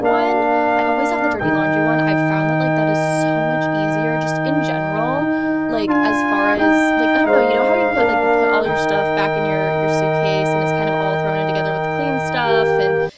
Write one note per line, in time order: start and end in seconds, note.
0.00 1.38 A#3
0.00 1.39 D4
0.00 7.26 A#4
0.00 1.38 F5
1.38 5.17 D#3
1.38 5.87 D#4
1.38 5.86 G5
5.17 5.86 D#4
5.86 6.55 D4
5.86 6.56 F4
5.86 6.57 G#5
6.57 7.95 D#4
6.57 7.24 D#4
6.57 7.26 G5
7.24 7.93 G#3
7.24 7.95 C5
7.24 8.64 F5
7.95 8.65 A#3
7.95 8.64 D4
7.95 12.43 A#4
8.64 13.09 D#3
8.64 12.43 D#4
8.64 13.09 G5
12.43 13.09 A#3
12.43 13.09 G4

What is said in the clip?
one. I always have the dirty laundry one. I've found that like that is so much easier just in general. Like as far as like I don't know, you know how you like put all your stuff back in your your suitcase and it's kind of all thrown in together with clean stuff and